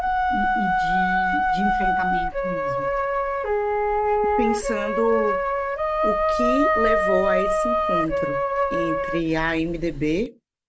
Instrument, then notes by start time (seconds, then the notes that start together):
flute
0.00 F#5
2.32 C#5
3.44 G#4
4.62 C#5
5.76 D#5
8.08 C#5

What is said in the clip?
e, e de, de enfrentamento mesmo. Pensando o que levou a esse encontro entre a MDB